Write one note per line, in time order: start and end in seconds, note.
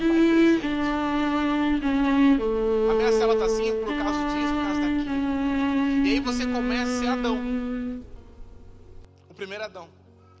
0.00 0.59 E4
0.62 1.81 D4
1.81 2.38 C#4
2.38 3.87 A3
3.88 5.06 D4
5.06 6.23 C#4
6.23 8.01 B3